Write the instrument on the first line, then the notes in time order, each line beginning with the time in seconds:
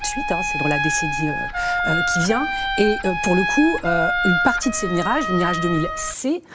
oboe
0.00 G#5
1.53 F5
2.28 G5
3.03 G#5
3.84 F5
4.62 D#5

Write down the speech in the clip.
de suite, hein, c'est dans la décennie euh, qui vient. Et pour le coup, une partie de ces Mirages, les Mirages 2000C,